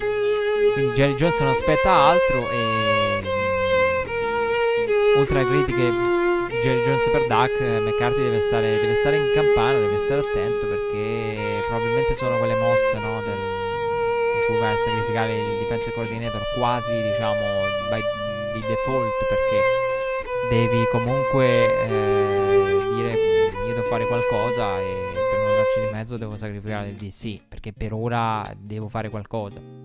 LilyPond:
\new Staff \with { instrumentName = "violin" } { \time 4/4 \tempo 4 = 74 gis'4. ais'8 c''4 cis''4 | c''4 ais'4 gis'8 fis'8 f'4 | ais'4 gis'2.~ | gis'2 ais'4 c''4 |
ais'1 | d''2. c''4~ | c''4 b'4 c''4 g'4~ | g'8 a'8 b'2 c''4 | }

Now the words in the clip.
quindi Jerry Jones non aspetta altro e... Mh, mm, oltre alle critiche di Jerry Jones per Duck, McCarthy deve stare, deve stare, in campana, deve stare attento perché probabilmente sono quelle mosse no, del, in cui vai a sacrificare il defensive coordinator quasi diciamo by, di default perché devi comunque eh, dire mm, io devo fare qualcosa e per non andarci di mezzo devo sacrificare il DC perché per ora devo fare qualcosa.